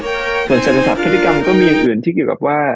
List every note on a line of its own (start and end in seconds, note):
0.00 0.46 A#3
0.00 0.48 A#4
0.00 0.47 C#5
0.00 0.48 G5
0.48 0.95 C4
0.48 0.94 D#4
0.48 0.95 C5
0.48 0.95 G#5
0.95 1.40 D4
0.95 1.41 F4
0.95 1.87 A#4
0.95 1.43 F5
1.40 1.86 D#4
1.40 1.87 D#4
1.40 1.87 G5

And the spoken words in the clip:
ส่วนเศรษฐศาสตร์พฤติกรรมก็มีอย่างอื่นที่เกี่ยวกับว่า